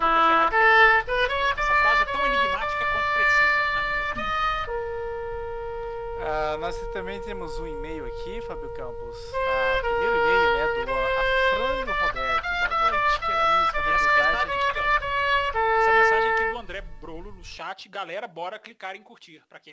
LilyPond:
\new Staff \with { instrumentName = "oboe" } { \time 4/4 \tempo 4 = 116 e'4 a'4 b'8 cis''8 d''4 | cis''4 d''2. | dis''4 ais'2.~ | ais'1~ |
ais'2 c''4 ais'4~ | ais'4 c''2 d''8 e''8 | f''8 e''8 d''8 e''4 d''4. | cis''8 d''8 cis''4 a'2 | }